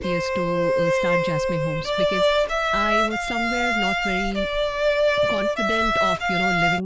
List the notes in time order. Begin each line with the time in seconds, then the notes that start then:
0.02 C5
1.84 D5
2.49 E5
3.10 F5
4.34 D5
5.56 E5
6.20 F5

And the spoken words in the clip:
years to uh, start Jasmey Homes because I was somewhere not very confident of, you know, living